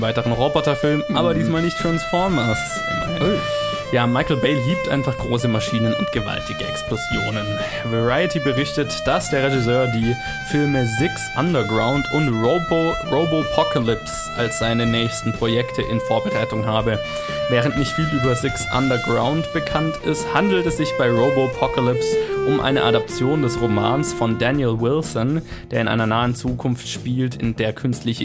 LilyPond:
\new Staff \with { instrumentName = "violin" } { \time 4/4 \tempo 4 = 78 d''2 e''4 f''8 e''8 | d''4 c''2 d''4 | dis''4 f''8 dis''8 d''4. dis''8 | f''4 g''2 f''4 |
e''4 d''4 e''2 | c''2 d''4 e''4 | f''4 d''4 ais'4 c''4 | ais'8 a'8 g'8 a'8 f'2 | }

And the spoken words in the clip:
weiteren Roboterfilm, mhm. aber diesmal nicht Transformers. Immerhin. Oh. Ja, Michael Bay liebt einfach große Maschinen und gewaltige Explosionen. Variety berichtet, dass der Regisseur die Filme Six Underground und Robo Robopocalypse als seine nächsten Projekte in Vorbereitung habe. Während nicht viel über Six Underground bekannt ist, handelt es sich bei Robopocalypse um eine Adaption des Romans von Daniel Wilson, der in einer nahen Zukunft spielt, in der künstliche